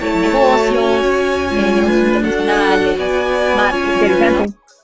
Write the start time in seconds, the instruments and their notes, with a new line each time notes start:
0.00 cello A3, viola E4, violin C#5 A5
0.37 viola F#4
0.74 cello C#4, violin G#5
1.48 viola F4
1.85 cello D4, violin B4
2.23 viola F#4, violin A4 F#5
2.97 cello B3, violin D5 G#5
3.69 cello C#4, viola F4, violin C#5
4.06 violin B4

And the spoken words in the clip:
negocios, eh, negocios mm. internacionales, marketing. Interesante.